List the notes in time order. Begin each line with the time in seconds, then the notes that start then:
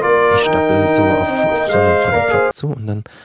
0.00 A#3 F4 A#4 D5
0.42 D#3 D#4 G5
0.85 D#4
1.07 D4
1.27 C4 D#5
1.50 A#3
1.67 G#3 C5 F5
2.11 A#3 A#4 D5
2.30 G#4 C5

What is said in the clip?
ich stappel so auf, auf so einen freien Platz zu und dann